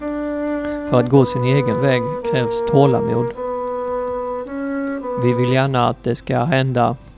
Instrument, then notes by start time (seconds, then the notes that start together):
bassoon
0.00 D4
1.12 B3
2.22 A#3
3.34 B3
4.44 C#4
5.00 B3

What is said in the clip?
För att gå sin egen väg krävs tålamod vi vill gärna att det ska hända